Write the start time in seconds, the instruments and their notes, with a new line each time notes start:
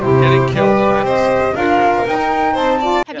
0.00 double bass C3, saxophone E4, violin G4, flute C5
0.52 double bass G3, saxophone G4, violin B4, flute D5
1.02 double bass C4, violin C5, flute D#5
1.53 double bass D4, saxophone F4, violin A#4, flute F5
2.06 double bass D#4, saxophone D#4, flute G5
2.53 double bass C4, violin C5, flute A5
2.80 saxophone F4, violin D5